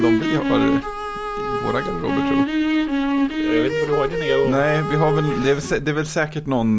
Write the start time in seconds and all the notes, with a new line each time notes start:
0.00 E4
0.21 D#4
0.39 C#4
0.81 G#4
2.05 C#4
2.46 D#4
2.87 C#4
3.29 D#4
3.69 A#4
3.90 G#4
4.12 A#4
4.50 G#4
5.63 F#4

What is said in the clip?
de vi har i våra garderober tror jag? Jag vet inte vad du har i din garderober. Nej, vi har väl, det är väl, det är väl säkert någon